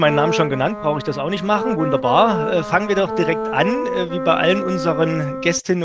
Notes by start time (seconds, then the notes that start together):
0.02 A3
0.49 G#3
1.53 A3
1.77 C4
2.01 B3
2.28 A3
2.54 G#3
3.05 A3
3.56 B3
4.07 C4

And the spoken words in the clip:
meinen Namen schon genannt, brauche ich das auch nicht machen. Wunderbar. Äh, fangen wir doch direkt an, äh, wie bei allen unseren Gästinnen